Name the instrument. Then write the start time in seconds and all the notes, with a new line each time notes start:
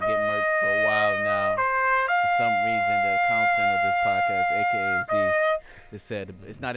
trumpet
0.00 D#5
1.57 C5
2.08 F5
5.08 D#5